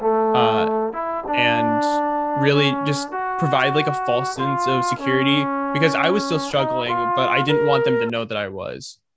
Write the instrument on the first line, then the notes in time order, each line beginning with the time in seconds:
trombone
0.00 A3
0.92 E4
1.26 D4
2.51 C#4
3.11 F#4
4.38 F4
4.98 C#4
6.54 D#4
6.88 F4
7.48 A#4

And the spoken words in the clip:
uh, and really just provide like a false sense of security because I was still struggling, but I didn't want them to know that I was.